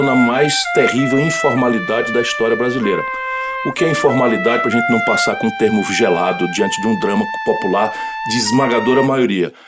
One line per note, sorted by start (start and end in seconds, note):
0.00 0.31 F5
0.34 0.64 G5
0.64 0.95 F5
0.97 1.56 E5
1.56 2.81 D5
2.82 3.76 C5
3.77 4.08 D5
4.08 4.70 E5
4.70 5.32 F5
5.32 6.57 G5
6.57 8.44 A5
8.45 9.07 A#5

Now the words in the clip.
na mais terrível informalidade da história brasileira. O que é informalidade para a gente não passar com um termo gelado diante de um drama popular de esmagadora maioria?